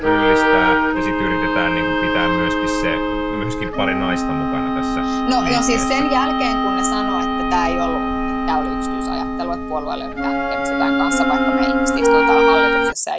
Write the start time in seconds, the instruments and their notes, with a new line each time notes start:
0.00 bassoon D#3, clarinet D#4, oboe G4 A#4
0.92 bassoon G#3, oboe G#4 C5
3.72 clarinet C4, oboe D#5
10.15 clarinet C#4, bassoon C#4, oboe F5
11.09 bassoon C4
11.99 bassoon A#3, oboe A#4 G5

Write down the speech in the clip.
pyllistää, ja sitten yritetään niin kuin pitää myöskin, se, myöskin pari naista mukana tässä No, no siis sen jälkeen, kun ne sanoi, että tämä ei ollut, että tämä oli yksityisajattelu, että puolueella ei ole mitään tekemistä tämän kanssa, vaikka me ihmiset istuu täällä hallituksessa ja